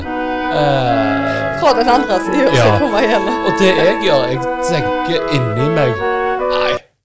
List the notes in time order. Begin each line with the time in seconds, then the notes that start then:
0.00 B2 D#4 B4 F#5
0.41 B3
0.83 C#4 G#4 E5
1.64 B3 D#4 B4 F#5
1.85 A3
2.06 G#3 E4 G#5
2.24 F#3 A4
2.47 E3 B4
2.88 A3 C#5 A5
4.32 B3 B4 F#5
4.74 D#4
5.13 E3 G#4 E5
5.55 A3 A4 C#5
5.97 A#3 F#4 F#5
6.36 B3 B4 D5